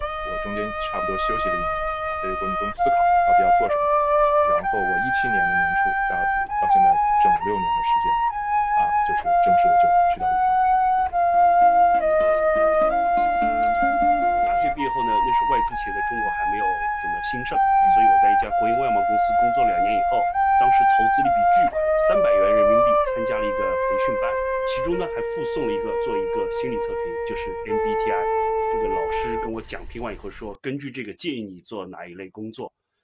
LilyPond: \new Staff \with { instrumentName = "flute" } { \time 4/4 \tempo 4 = 65 dis''2. f''4 | d''4 g''2 gis''16 g''16 gis''8 | ais''4 gis''4 f''4 fis''4 | f''4 dis''4 f''2 |
ais''4 gis''2 g''4 | f''2 g''4 f''8 dis''8 | d''4 c''2 ais'4~ | ais'2 a'2 | }